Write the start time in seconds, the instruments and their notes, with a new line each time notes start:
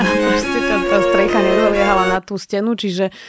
0.00 cello G#3, viola D#4, violin C5 G#5
0.19 violin F#5
0.42 cello C#4, viola F4, violin C#5 G#5
0.86 cello A#3, violin C#5
1.27 cello A3, violin C5 D#5
1.72 cello A#3, violin C#5 F5
1.96 violin F#5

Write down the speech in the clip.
A proste tá, tá strecha nedoliehala na tú stenu, čiže